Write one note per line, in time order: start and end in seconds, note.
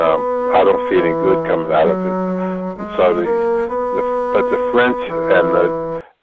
0.00 0.93 B3
0.93 1.83 E3
1.83 2.75 F#3
2.77 3.23 G#3
3.23 3.68 A#3
3.68 5.06 B3
5.08 6.00 E3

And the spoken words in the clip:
um, I don't see any good coming out of it. And so the the but the French and the